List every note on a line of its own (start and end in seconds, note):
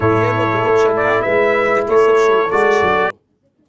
0.00 0.61 A2
0.00 2.49 E4
0.00 1.22 A4
0.00 0.93 C#5
0.61 1.24 A3
0.96 1.22 D5
1.22 1.87 G#3
1.22 1.85 B4
1.22 1.84 E5
1.87 2.50 A3
1.87 3.10 A4
1.87 2.50 C#5
2.50 2.82 G#3
2.50 3.10 F#4
2.50 3.10 D5
2.82 3.10 F#3